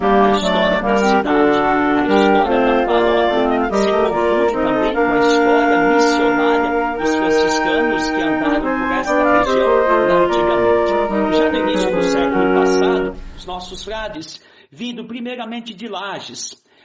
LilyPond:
<<
  \new Staff \with { instrumentName = "clarinet" } { \time 4/4 \tempo 4 = 146 g'4 d''4 ais'4 a'4~ | a'4 ais'4 c''4 d''4~ | d''8 dis''16 f''16 dis''4 d''4 dis''4 | f''1~ |
f''4 g''2.~ | g''4 gis''4 g''8 f''8 dis''4~ | dis''4 d''2 dis''4 | b'2 ais'2 | }
  \new Staff \with { instrumentName = "flute" } { \time 4/4 d'2~ d'8 g'8 fis'4~ | fis'4 g'4 f'2~ | f'4 ais'2~ ais'8 a'8 | ais'1~ |
ais'1~ | ais'4 c''4 d''4 c''4~ | c''4 ais'2.~ | ais'8 gis'16 fis'16 gis'4 fis'2 | }
  \new Staff \with { instrumentName = "clarinet" } { \time 4/4 ais4 a4 ais8 c'8 d'4~ | d'2 c'4 ais4 | c'4 g'4 f'4 dis'4 | d'1~ |
d'4 dis'2.~ | dis'2 d'4 g'4 | f'2. dis'4~ | dis'4 cis'2. | }
  \new Staff \with { instrumentName = "bassoon" } { \time 4/4 g4 fis4 g4 d4~ | d4 g4 a4 ais4 | a4 g8 a8 ais4 c'4 | ais1~ |
ais4 dis2. | dis'8 d'8 c'4 b4 c'8 ais8 | a8 f8 ais4. gis8 g8 dis8 | gis8 fis8 f8 cis8 fis2 | }
>>